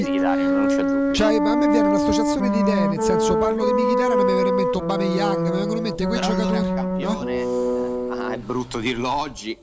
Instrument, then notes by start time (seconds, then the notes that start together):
bassoon
0.00 C#4
1.18 D4
2.37 G3
2.95 A3
3.57 B3
4.75 E3
6.00 F#3
7.17 B2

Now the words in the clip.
militari, non c'è dubbio. Cioè, a me viene l'associazione di idee, nel senso parlo di Mkhitaryan e mi viene in mente Obama Young, mi vengono in mente quei Però allora giocatori. un campione, eh, ah, è brutto dirlo oggi,